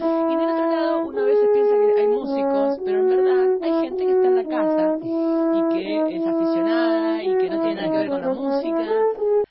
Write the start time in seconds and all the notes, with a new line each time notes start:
0.00 E4
1.13 G#4
2.21 C#4
2.77 F#4
3.60 E4
3.90 F#4
4.43 D#4
5.00 E4
5.84 D#4
6.11 E4
7.21 F#4
7.48 E4
7.79 D#4
8.05 C#4
8.21 C4
8.36 C#4
8.61 E4
8.86 A4
9.17 G#4